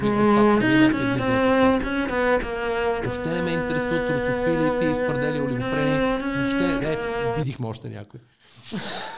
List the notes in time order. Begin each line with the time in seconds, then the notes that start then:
0.01 G#3
0.60 D#4
0.91 C#4
1.18 C4
1.83 C#4
2.09 B3
2.42 A#3
3.05 B3
5.60 C4
6.20 C#4
6.84 A#3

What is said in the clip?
татковина е влизането в ЕС. Въобще не ме интересуват русофили и тия изпърдели олигофрени. Въобще не... Ето, обидихме още някой.